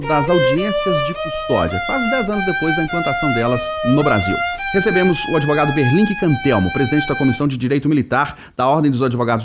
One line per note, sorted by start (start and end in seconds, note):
0.03 0.28 A#4
0.28 0.56 C5
0.57 1.14 D5
1.14 1.70 D#5
1.70 2.27 F5
2.32 2.88 G5
2.88 3.44 F5
3.44 4.00 D#5
4.00 4.57 F5
4.58 5.13 G5
5.13 6.26 G#5
6.26 7.40 G5